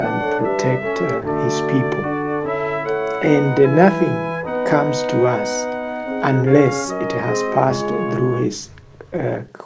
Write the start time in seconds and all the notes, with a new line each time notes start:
0.00 B3 D4 D5 F#5
0.20 A3 C#5
0.43 G3 B4 E5
0.80 A3 C#4 A4
1.04 G4
1.22 D3 A3 F#4 D5
2.02 D4 F#4 A4
2.44 C#4 E4 E5
2.82 A3 C#5 F#5
3.21 B3 D#4 B4
3.62 E3 E4 G#5
4.44 B3 D#4 F#5
6.05 C4 G#4
6.46 C#4 F5
6.85 F#3 A#4 D#5
7.25 G#3 C4 G#4
7.47 F#4
7.65 C#3 G#3 F4 C#5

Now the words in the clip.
and protect uh, his people. And nothing comes to us unless it has passed through his uh,